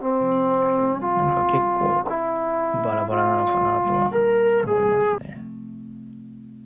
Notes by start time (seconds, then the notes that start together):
0.00 C4
1.01 F4
2.09 E4
3.11 F4
4.11 A#4
4.66 G#4